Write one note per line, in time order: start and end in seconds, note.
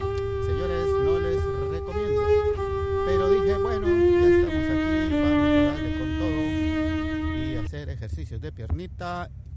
0.00 1.91 G4
1.91 2.54 G#4
2.56 3.84 G4
3.84 4.47 F4
4.47 5.10 D#4
5.10 5.74 D4
5.74 7.66 D#4